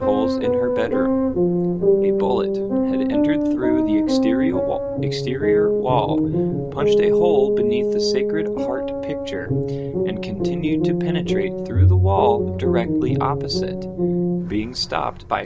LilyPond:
\new Staff \with { instrumentName = "tuba" } { \time 4/4 \tempo 4 = 133 c'4 b4 c'4 f4 | g2 c'4 d'4 | dis'4 c'4 cis'4 cis4 | gis4 cis8 dis8 f8 cis8 gis4~ |
gis2. cis'4~ | cis'4 cis4 fis4 f8 dis8 | f4 fis4 fis,4 gis8 fis8 | f8 dis8 cis4 fis4 f4 | }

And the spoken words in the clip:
holes in her bedroom. A bullet had entered through the exterior wall, exterior wall, punched a hole beneath the Sacred Heart picture, and continued to penetrate through the wall directly opposite, being stopped by